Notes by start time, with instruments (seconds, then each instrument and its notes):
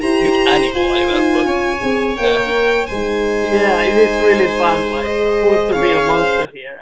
0.00 tuba E4, horn G4, viola C5, violin A#5
0.74 tuba F4, horn F4, violin G#5
1.09 tuba D#4
1.45 tuba C#4, viola C#5
1.80 tuba C4, horn G#4
2.16 tuba A#3, horn A#4, violin G5
2.86 tuba G#3, horn D#4, viola C5, violin G#5
5.02 horn G#4, violin D#5
5.72 tuba C#4, viola C#5, violin F5
6.13 viola C5